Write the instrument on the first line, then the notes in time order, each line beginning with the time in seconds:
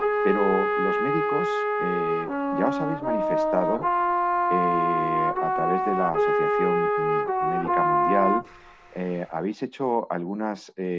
trombone
0.00 G#4
2.27 C#4
3.02 D#4
3.82 F4
5.35 F#4
6.14 G#4
7.27 F#4
7.67 F4